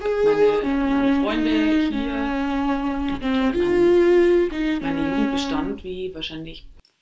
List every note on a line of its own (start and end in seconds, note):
0.00 0.62 G#4
0.62 1.26 C#4
1.28 1.91 D#4
1.91 3.20 C#4
3.21 3.53 C4
3.53 4.50 F4
4.51 4.80 D#4
4.80 5.77 C#4